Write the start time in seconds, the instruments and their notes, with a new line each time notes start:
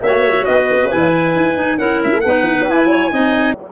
0.00 tuba A#3, clarinet F#4 C#5, trumpet E5
0.44 tuba B3, clarinet B4, trumpet D#5
0.90 tuba E3, clarinet E4, trumpet G#5
1.35 tuba E4
1.55 clarinet D#4, tuba D#4
1.77 tuba C#4, clarinet E4 A#4, trumpet F#5
2.03 trumpet E5
2.20 tuba B3, clarinet D#4 B4, trumpet F#5
2.68 tuba E4, clarinet E4, trumpet G#5
2.89 clarinet C#5
3.10 tuba C4, clarinet D#4 D#5